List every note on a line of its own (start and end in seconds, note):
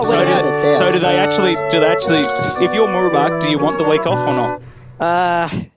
0.00 1.03 D3
0.00 1.01 F#4
0.00 1.01 A4
0.00 1.01 D5
1.01 1.52 D4
1.01 2.01 A4
1.01 1.51 D5
1.01 1.52 F#5
1.52 2.02 A3
1.52 2.54 C#5
1.52 2.03 E5
2.01 2.53 A#3
2.01 3.03 F#4
2.01 2.54 F#5
2.54 3.05 B3
2.54 3.56 B4
2.54 3.56 D5
3.05 3.56 E3
3.05 3.30 G4
3.30 3.55 E4
3.56 4.07 F#3
3.56 3.81 C#4
3.56 4.07 A#4
3.56 4.07 C#5
3.81 3.93 D4
3.95 4.08 E4
4.07 4.58 B2
4.07 4.60 D4
4.07 4.58 F#4
4.07 4.61 B4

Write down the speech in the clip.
Oh, so, do they, so do they actually? Do they actually? If you're Mooroolbark, do you want the week off or not? Uh,